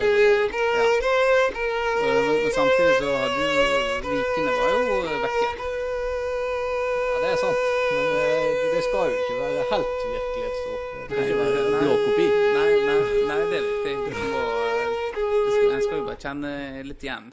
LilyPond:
\new Staff \with { instrumentName = "violin" } { \time 4/4 \tempo 4 = 119 gis'4 ais'4 c''4 ais'4~ | ais'4 c''4 cis''2 | b'2 ais'4 b'4~ | b'1~ |
b'1~ | b'2 gis'2~ | gis'1 | ais'2 gis'2 | }